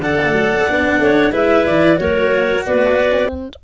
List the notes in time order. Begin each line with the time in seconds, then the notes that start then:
0.00 D3 A4 D5 F#5
0.32 F#3
0.68 B3 D4
0.98 A3 C#5
1.31 G#3 E4 B4 E5
1.66 E3 D5
1.95 F#3 F#4 A#4 C#5
2.65 B3 B4 D5